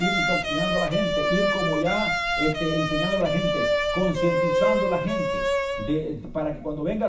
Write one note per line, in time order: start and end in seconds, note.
0.00 0.43 F5
0.43 0.89 D#5
0.91 1.84 D5
1.85 2.53 F5
2.53 3.23 D#5
3.25 4.14 D5
4.14 5.07 C5
5.07 6.00 C#5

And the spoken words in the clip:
ir doctrinando a la gente, ir como ya este, enseñando a la gente, concientizando a la gente. de, para que cuando venga